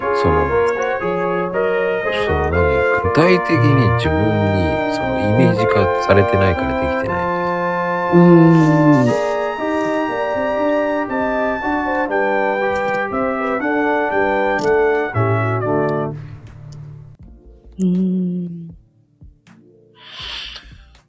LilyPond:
<<
  \new Staff \with { instrumentName = "trumpet" } { \time 4/4 \tempo 4 = 119 cis''2. dis''4~ | dis''4 f''4 d''2 | g''2. f''8 g''8~ | g''2 a''2~ |
a''2 ais''2~ | ais''2 a''2 | g''2 e''4 fis''4 | g''4 fis''4 e''4 d''4 | }
  \new Staff \with { instrumentName = "horn" } { \time 4/4 gis'4 ais'8 c''8 cis''2 | c''8 ais'8 c''4 ais'2~ | ais'2 c''2 | d''4 c''2.~ |
c''4 d''2 dis''4 | d''2 dis''4 d''8 c''8 | b'2 c''8 b'8 a'4 | b'4 a'4 g'8 fis'4. | }
  \new Staff \with { instrumentName = "trombone" } { \time 4/4 f'4. fis'8 gis'4 ais'4 | gis'8 fis'8 f'2. | dis'2. f'4~ | f'4 e'4 f'2~ |
f'2 gis'4 g'4~ | g'2. fis'4 | d'4 g'2 d'4~ | d'2 cis'4 a4 | }
  \new Staff \with { instrumentName = "tuba" } { \time 4/4 cis'8 c'8 ais4 f4 fis4 | gis4 a4 ais4 ais,4 | dis4 dis'8 d'8 c'8 ais8 a4 | ais4 c'4 f2 |
f'4 d'4 ais4 dis'4 | ais8 c'8 d'4 c'4 d'4 | g2 c'4 d'4 | g4 a4 a,4 d4 | }
>>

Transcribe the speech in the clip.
その、その何？具体的に自分にそのイメージ化されてないからできてないんです。うーん。うーん。